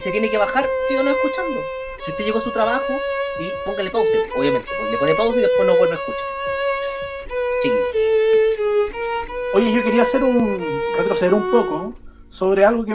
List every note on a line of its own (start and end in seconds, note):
0.00 1.98 C5
1.99 3.94 C#5
3.94 4.27 A4
4.30 4.63 B4
4.66 5.29 C#5
5.29 5.94 B4
5.94 7.26 C#5
7.29 7.92 B4
7.92 8.57 A4
8.57 8.90 G#4
8.93 9.25 A#4
9.27 10.58 B4
10.58 11.24 A#4
11.25 11.91 F#4